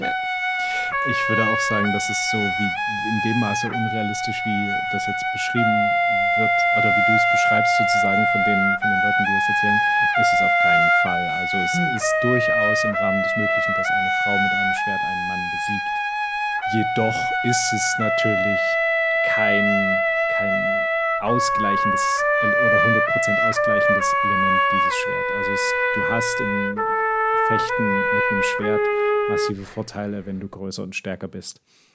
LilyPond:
\new Staff \with { instrumentName = "trumpet" } { \time 4/4 \tempo 4 = 65 fis''4 cis''4 fis''4 gis''4 | fis''2 f''2~ | f''4. fis''8 gis''4 f''4 | fis''4 dis''4 e''4 fis''4 |
gis''2 fis''4. e''8~ | e''2. cis''4 | d''4 e''8 d''8 cis''4 b'4~ | b'4 a'4 b'4 gis'4 | }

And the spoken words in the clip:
Ja. Ich würde auch sagen, das ist so wie in dem Maße unrealistisch, wie das jetzt beschrieben wird, oder wie du es beschreibst, sozusagen von den, von den Leuten, die das erzählen, ist es auf keinen Fall. Also es hm. ist durchaus im Rahmen des Möglichen, dass eine Frau mit einem Schwert einen Mann besiegt. Jedoch ist es natürlich kein, kein ausgleichendes oder 100% ausgleichendes Element dieses Schwert. Also es, du hast im Fechten mit einem Schwert massive Vorteile, wenn du größer und stärker bist.